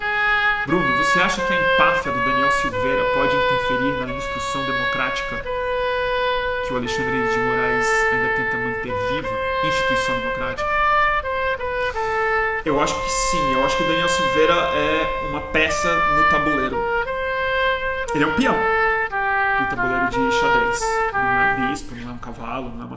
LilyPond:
\new Staff \with { instrumentName = "oboe" } { \time 4/4 \tempo 4 = 88 gis'4 cis''4 c''4 cis''4 | b'2 cis''2 | b'2 a'2~ | a'4 b'8 c''2 d''8~ |
d''8 c''8 b'8 a'4 c''4.~ | c''2. d''4~ | d''8 ais'8 c''4. ais'8 a'4 | g'4 f'8 ais'4 a'8 g'4 | }